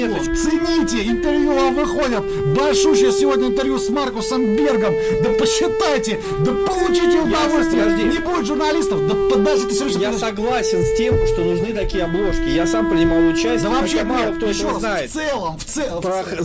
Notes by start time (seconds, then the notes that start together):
0.00 E4
1.06 F4
2.08 G4
4.15 A4
6.22 G4
6.74 F4
7.23 E4
8.30 G4
10.39 A4
11.91 E4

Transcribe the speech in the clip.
Нет, ты- Цените, интервью вам выходят, большущее сегодня интервью с Маркусом Бергом, да посчитайте, да получите удовольствие. подожди. Не будет журналистов, да подожди, ты слышишь, Я подожди. согласен с тем, что нужны такие обложки. Я сам принимал участие, Да вообще хотя мало нет, кто еще этого раз, знает. в целом, в целом. в Про- целом.